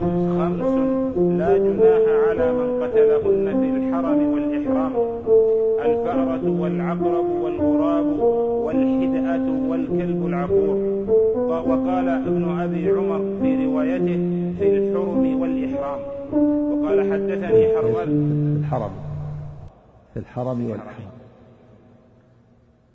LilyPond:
\new Staff \with { instrumentName = "tuba" } { \time 4/4 \tempo 4 = 103 f4 c'4 f8 g8 a4 | b4 a8 g8 c'4 d'4 | c'8 ais8 a4 ais8 c'8 f4 | f'4 d'4 ais4 c'4~ |
c'4 f4 g4 a8 b8 | c'4 f4 g4 c'4 | f4 g4 c'4 cis'4 | d'4 g4 a4 d4 | }